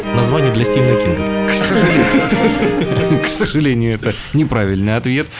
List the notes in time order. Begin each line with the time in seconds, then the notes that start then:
0.00 G3 D#4 A#4 D#5
0.29 D#3 G4
0.57 G#3 G#4 C5
1.13 G3 A#4 D#5
1.71 G#3 C5 F5
2.27 A#3 D4 A#4
2.57 G#4
2.83 D#3 D#4 G4 D#5